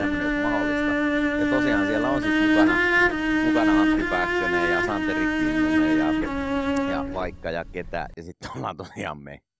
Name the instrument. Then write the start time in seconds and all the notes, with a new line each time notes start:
cello
0.00 D4
2.22 D#4
2.67 F4
3.10 D#4
4.00 F4
4.88 D#4
6.24 C#4